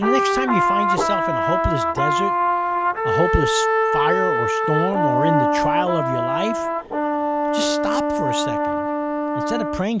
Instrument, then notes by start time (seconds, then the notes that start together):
trombone
0.02 G4
0.48 F4
0.99 E4
1.96 F4
2.95 A4
4.93 D4
5.86 E4
6.92 D4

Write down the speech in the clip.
the next time you find yourself in a hopeless desert, a hopeless fire or storm, or in the trial of your life, just stop for a second Instead of praying